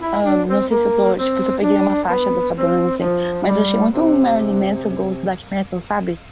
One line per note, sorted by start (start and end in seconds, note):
0.00 0.23 E4
0.23 0.46 D4
0.49 0.69 C4
0.69 1.15 A#3
1.17 1.61 C4
1.61 2.06 D4
2.07 2.52 B3
2.56 2.99 C4
2.99 3.45 F3
3.46 3.91 G3
3.91 5.29 C3